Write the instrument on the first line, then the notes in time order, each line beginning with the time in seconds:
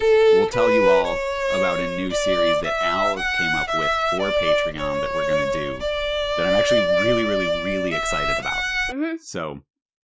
violin
0.00 A4
0.52 B4
1.04 C#5
2.10 D5
2.64 E5
3.16 F#5
3.67 E5
4.19 D5
4.78 C#5
5.80 D5
7.91 E5
8.42 F#5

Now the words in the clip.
We'll tell you all about a new series that Al came up with for Patreon that we're going to do that I'm actually really, really, really excited about. hmm So